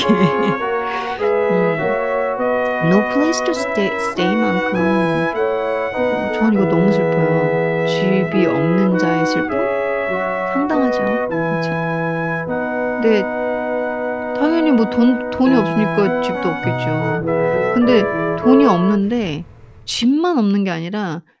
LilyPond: <<
  \new Staff \with { instrumentName = "trumpet" } { \time 4/4 \tempo 4 = 101 cis''4.~ cis''16 fis''16 e''2 | dis''2 e''4 fis''4 | gis''4 fis''2 e''4~ | e''2. fis''4 |
e''2 dis''4 gis''4~ | gis''4 fis''2.~ | fis''2 gis''4 fis''4~ | fis''4 e''4 d''4 cis''4 | }
  \new Staff \with { instrumentName = "horn" } { \time 4/4 gis'4 ais'4 b'4 cis''4 | b'2~ b'8 ais'8 b'4~ | b'4 cis''4 b'8 a'8 gis'4~ | gis'2 b'2 |
cis''2 b'2~ | b'1~ | b'1~ | b'8 a'8 gis'8 a'8 b'8 gis'8 a'4 | }
  \new Staff \with { instrumentName = "trombone" } { \time 4/4 f'4 fis'4 gis'4 fis'4~ | fis'2 e'4 fis'4 | e'2 dis'4 b4~ | b2 gis'4 fis'4 |
gis'4 fis'2 e'4~ | e'4 dis'2.~ | dis'2 e'4. cis'8 | dis'4 b4 e'2 | }
  \new Staff \with { instrumentName = "tuba" } { \time 4/4 cis'8 c'8 ais4 gis4 ais4 | b2 cis'4 dis'4 | e'4 a4 b4 e4~ | e2 e'4 dis'4 |
cis'4 fis4 b4 e4~ | e4 b2.~ | b2 e4 b4 | b,4 e8 fis8 gis8 e8 a4 | }
>>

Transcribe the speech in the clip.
이렇게. 음. No place to stay stay만큼 어 전 이거 너무 슬퍼요. 집이 없는 자의 슬픔? 상당하죠. 그쵸? 근데 당연히 뭐 돈 돈이 없으니까 집도 없겠죠. 근데 돈이 없는데 집만 없는 게 아니라